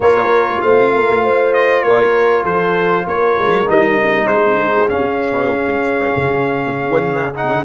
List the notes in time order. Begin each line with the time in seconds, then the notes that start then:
0.00 A#3 F4 A#4 C#5
0.61 A3 C5 F5
0.93 A#4
1.23 C5
1.53 D#5
1.82 A#3 A#4 C#5
2.44 F3 A4 C5
3.06 A#3 A#4 C#5
3.39 G#3
3.66 G3 D#4 D#5
4.27 G#3 G#4 C5
4.89 C#4 F5
6.16 C#3
7.34 D#4 F#5